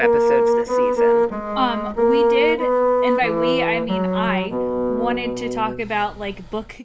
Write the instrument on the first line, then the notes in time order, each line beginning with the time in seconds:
bassoon
0.00 A#3
0.67 B3
0.95 A#3
1.30 G#3
1.95 A#3
2.56 B3
3.21 E3
3.87 F#3
4.48 B2